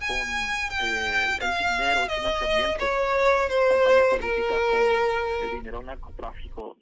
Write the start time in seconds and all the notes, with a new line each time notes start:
0.00 G#5
0.70 G5
1.40 F5
2.08 D#5
2.79 C#5
3.49 C5
4.21 A#4